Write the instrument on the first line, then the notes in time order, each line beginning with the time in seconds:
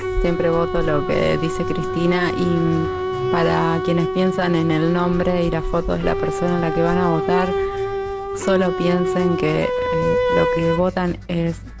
violin
0.00 F#4
6.00 G4
8.42 F#4
9.60 B4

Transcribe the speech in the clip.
siempre voto lo que dice Cristina y para quienes piensan en el nombre y la foto de la persona en la que van a votar, solo piensen que eh, lo que votan es